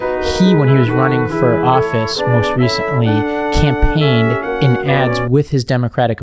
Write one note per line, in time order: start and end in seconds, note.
0.00 0.20 B3
0.00 0.63 D#4
0.00 0.43 F#4
0.00 1.71 B4
0.22 0.44 A#3
0.43 0.84 G#3
0.43 0.86 G#4
0.66 0.88 E4
0.84 1.27 D#3
0.84 1.30 F#4
0.84 1.30 A4
1.29 1.72 E3
1.29 2.16 E4
1.29 1.72 G#4
1.71 2.15 A3
1.71 2.13 A4
1.71 2.14 C#5
2.13 2.59 B3
2.13 2.59 D4
2.13 2.56 G#4
2.13 2.58 D5
2.58 3.03 C#4
2.58 3.04 E4
2.58 4.21 A4
2.58 3.01 E5
3.03 3.97 D4
3.03 3.99 D4
3.03 4.00 F#5
3.97 4.40 A3
3.97 4.84 C#4
3.97 4.42 E5
4.22 4.44 G4
4.42 4.87 A#3
4.42 5.28 F#4
4.42 4.85 F#5
4.84 5.06 B3
4.84 5.28 B3
4.84 5.28 D5
5.07 5.28 C#4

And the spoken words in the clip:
he, when he was running for office most recently, campaigned in ads with his Democratic